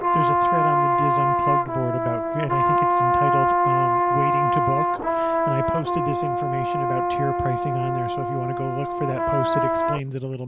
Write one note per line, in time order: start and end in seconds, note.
0.00 1.66 F4
1.66 2.48 E4
2.48 4.98 F4
5.02 5.84 E4
5.84 9.15 F4
9.15 9.98 E4